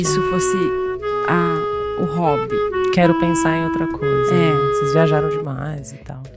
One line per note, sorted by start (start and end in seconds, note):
0.02 0.99 F#4
0.99 2.23 G#4
2.23 2.47 A4
2.47 2.70 G#4
2.70 2.95 F#4
3.00 3.98 E4
3.98 5.45 G#4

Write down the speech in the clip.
isso fosse a, o hobby. Quero pensar em outra coisa. É. né? Vocês viajaram demais e tal.